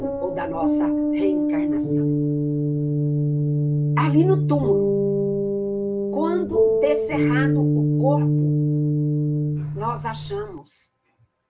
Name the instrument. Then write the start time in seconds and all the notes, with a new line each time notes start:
tuba
0.00 C#4
0.59 D4
1.83 D3
4.61 G3
6.51 A3
7.10 D3